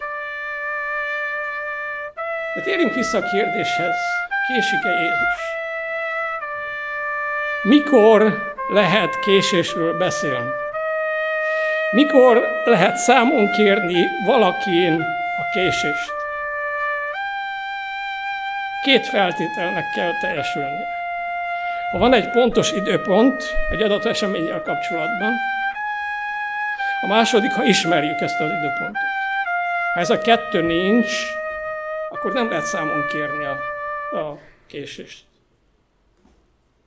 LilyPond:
\new Staff \with { instrumentName = "trumpet" } { \time 4/4 \tempo 4 = 56 d''2 e''4 f''4 | g''8 f''8 e''4 d''2 | c''4 d''4 dis''2 | f''4 g''4 f''4 d''4 |
g''2 gis''4 f''4~ | f''4 dis''2 f''8 g''8 | gis''4 g''4 f''4 g''8 f''8 | dis''2 d''2 | }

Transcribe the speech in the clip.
De térjünk vissza a kérdéshez. Késik-e Jézus? Mikor lehet késésről beszélni? Mikor lehet számon kérni valakin a késést? Két feltételnek kell teljesülnie. Ha van egy pontos időpont egy adott eseménnyel kapcsolatban, a második, ha ismerjük ezt az időpontot. Ha ez a kettő nincs, akkor nem lehet számon kérni a, a késést.